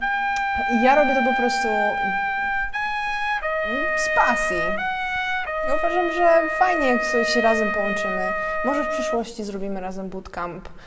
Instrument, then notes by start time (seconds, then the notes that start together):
trumpet
0.00 G5
2.72 G#5
3.42 D#5
4.77 F#5
5.45 D#5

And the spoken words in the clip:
ja robię to po prostu z pasji. Ja uważam, że fajnie, jak się razem połączymy. Może w przyszłości zrobimy razem bootcamp,